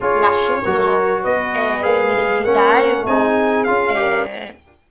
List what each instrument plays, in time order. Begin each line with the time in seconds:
0.00 tuba C#4, trombone F4, horn G#4, trumpet C#5
0.62 tuba F#3, trombone F#4, horn A#4
1.22 tuba B3, horn B4, trumpet D#5
1.81 tuba A#3, trombone G#4, trumpet F5
2.15 tuba G#3
2.44 tuba A#3, trombone C#4, horn A#4, trumpet F#5
3.05 tuba C4, trombone D#4, horn G#4, trumpet G#5
3.64 tuba C#4, trombone F4, trumpet F5
3.95 trombone G4, horn A#4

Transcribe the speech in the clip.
la ayudo, eh, necesita algo, eh,